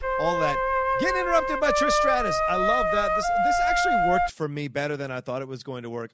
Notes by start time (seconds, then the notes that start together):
0.01 C5
1.62 D5
2.15 D#5
3.21 F5